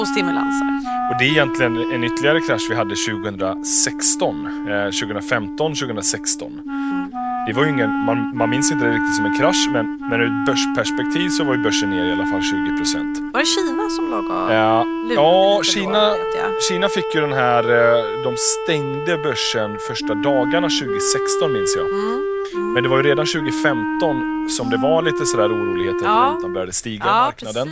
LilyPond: \new Staff \with { instrumentName = "clarinet" } { \time 4/4 \tempo 4 = 72 cis'4 b8 e'2~ e'8 | d'1 | cis'8 b8 cis'4 d'2 | cis'4 d'2. |
e'2. a'4~ | a'1 | d'4 g'2 f'4 | dis'4. c'8 f'2 | }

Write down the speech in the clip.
och stimulanser. Och det är egentligen en ytterligare krasch vi hade 2016. Eh, 2015, 2016. Mm. Det var ingen, man, man minns inte det riktigt som en krasch, men, men ur ett börsperspektiv så var ju börsen ner i alla fall 20 procent. Var det Kina som låg och lurade ja Kina, då? Kina fick ju den här... eh, De stängde börsen första dagarna 2016, minns jag. Mm. Mm. Men det var ju redan 2015 som det var lite sådär oroligheter Ja. att räntan började stiga i Ja, marknaden.